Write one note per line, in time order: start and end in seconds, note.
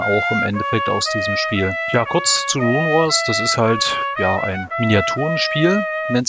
0.00 0.52 F5
0.53 1.04 C#5
1.04 1.54 D#5
1.54 2.05 E5
2.05 2.57 C#5
2.58 3.08 D#5
3.08 3.59 E5
3.64 4.15 C#5
4.15 4.37 D#5
4.37 4.50 E5
4.53 4.66 F#5
4.70 5.17 E5
5.17 6.20 D#5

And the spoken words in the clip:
auch im Endeffekt aus diesem Spiel? Ja, kurz zu Rune Wars. Das ist halt, ja, ein Miniaturenspiel, nennt